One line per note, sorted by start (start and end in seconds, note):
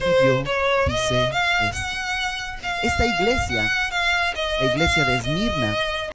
0.00 0.43 C5
0.45 0.89 C#5
0.89 1.32 D#5
1.32 1.72 F5
1.72 2.59 F#5
2.63 3.48 F5
3.48 3.90 F#5
3.90 4.34 F5
4.35 4.77 D#5
4.77 5.20 F5
5.23 6.10 D#5